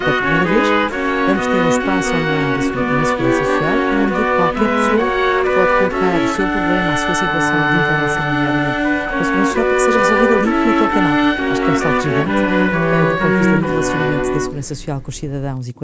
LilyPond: <<
  \new Staff \with { instrumentName = "oboe" } { \time 4/4 \tempo 4 = 132 dis''8 cis''8 b'4 cis''4 dis''4 | fis''2 d''4 cis''4~ | cis''4 d''4 e''4 fis''4 | d''4 e''4 fis''2~ |
fis''1~ | fis''4 d''2 e''4 | fis''4. e''8 d''8 cis''8 b'4 | cis''2 b'2 | }
  \new Staff \with { instrumentName = "trumpet" } { \time 4/4 fis'4 gis'4 fis'2~ | fis'2. g'4 | fis'2 b'4 cis''4 | b'4 a'2.~ |
a'2.~ a'8 b'8 | cis''4 b'2 a'4~ | a'4 fis'2 b'4~ | b'4 ais'4 fis'2 | }
  \new Staff \with { instrumentName = "viola" } { \time 4/4 b8 cis'8 dis'4 cis'4 b4 | cis'8 b8 cis'4 b4 e'8 d'8 | cis'4 b2 fis'4~ | fis'8 g'8 fis'8 e'8 d'2~ |
d'1 | cis'4 fis'4 g'4 e'4 | d'4 cis'4 b8 cis'8 d'4 | g'4 fis'8 e'8 d'2 | }
  \new Staff \with { instrumentName = "cello" } { \time 4/4 b8 ais8 gis4 ais4 b4 | ais2 b2 | ais4 b4 gis4 ais4 | b4 cis'4 d'2 |
d2 d'2 | ais4 b2 cis'4 | d'4 ais4 b8 a8 g8 fis8 | e4 fis4 b,2 | }
>>